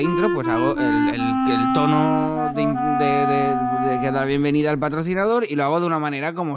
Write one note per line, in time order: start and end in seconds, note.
0.00 0.39 F4
0.40 0.74 E4
0.74 1.13 D4
1.15 2.32 C4
2.32 2.51 B3
2.53 2.72 A3
2.72 4.28 B3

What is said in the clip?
intro, pues hago el, el, el tono de, de, de- de que da bienvenida al patrocinador y lo hago de una manera como